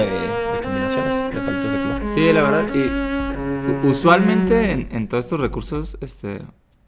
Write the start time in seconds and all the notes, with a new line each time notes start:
0.00 A#3
0.63 C4
1.35 C#4
2.00 G#3
2.68 C#4
3.34 C#3
4.01 F#3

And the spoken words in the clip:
de, de combinaciones, de paletas de color. Sí, la verdad. Y usualmente en, en todos estos recursos, este.